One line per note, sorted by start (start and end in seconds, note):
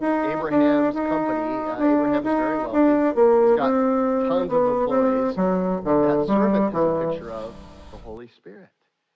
0.00 0.45 D#4
0.49 0.93 D4
0.93 1.78 D#4
1.78 2.22 D4
2.23 2.68 D#4
2.72 3.14 D4
3.14 3.59 A#3
3.59 4.48 C4
4.48 4.89 B3
4.89 5.33 C4
5.36 5.81 F#3
5.84 6.26 D3
6.26 6.71 G3
6.72 7.17 E3